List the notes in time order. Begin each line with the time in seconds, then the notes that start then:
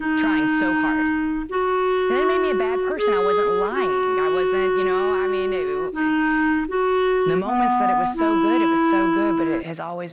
0.00 D#4
1.48 F#4
2.96 G#4
3.71 F#4
5.92 D#4
6.67 F#4
7.42 B3
8.14 E4